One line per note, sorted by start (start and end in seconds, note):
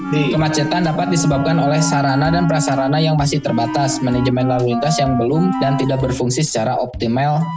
0.00 0.29 C#4
0.29 0.91 D#4
0.95 3.42 C#4
3.42 4.02 D#4
4.02 4.32 C#4
4.32 4.63 C4
4.66 5.28 A#3
5.29 5.90 C4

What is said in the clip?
Nih. Kemacetan dapat disebabkan oleh sarana dan prasarana yang masih terbatas, manajemen lalu lintas yang belum dan tidak berfungsi secara optimal,